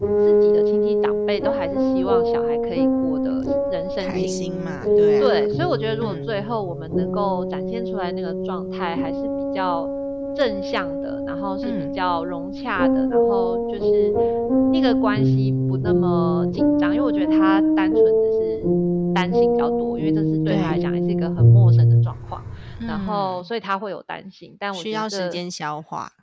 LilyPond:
\new Staff \with { instrumentName = "tuba" } { \time 4/4 \tempo 4 = 87 gis2 cis'8 c'8 ais4 | c'4 cis'4 fis4 gis4 | cis2 fis2~ | fis4 cis'2.~ |
cis'2~ cis'8 c'8 ais4 | gis8 ais8 c'4 c4 f4 | d'4 dis'4 a4 f4 | ais4 dis4 f4 ais,4 | }